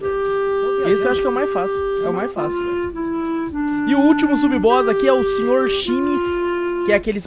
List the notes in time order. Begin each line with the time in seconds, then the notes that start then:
0.00 G4
2.35 F4
2.91 E4
3.50 D4
4.66 G4
5.84 F4